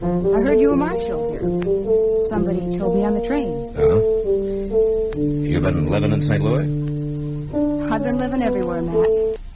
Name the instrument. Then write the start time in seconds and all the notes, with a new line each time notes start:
tuba
0.01 F3
0.22 G3
0.47 A3
0.69 F3
0.90 A#3
1.41 F3
1.64 G3
1.85 A3
2.35 F3
2.81 A#3
3.77 A3
4.24 G3
4.70 A3
5.14 D3
7.53 D4
7.97 C#4
8.43 B3
8.92 A3